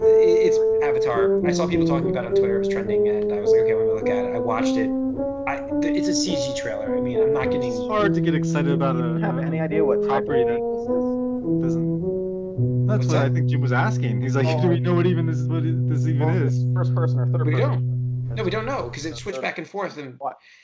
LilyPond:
\new Staff \with { instrumentName = "tuba" } { \time 4/4 \tempo 4 = 105 a2 g8 f8 e8 fis8 | g4 gis4 a4 b4 | c'4 cis'4 d'4 cis'4 | b8 a8 b4 e2~ |
e4 gis4 ais4 b4 | e4 fis4 b,2~ | b,1~ | b,1 | }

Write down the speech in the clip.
It, it's Avatar. I saw people talking about it on Twitter. It was trending, and I was like, okay, let me look at it. I watched it. I, th- it's a CG trailer. I mean, I'm not getting. it's hard to get excited about Do a, have a- any idea what type property of that- this is? doesn't. That's What's what that? I think Jim was asking. He's like, Oh, do we know what even this is? What this even Well, is? First person or third We person? don't. No, we don't know because it switched back and forth, and What?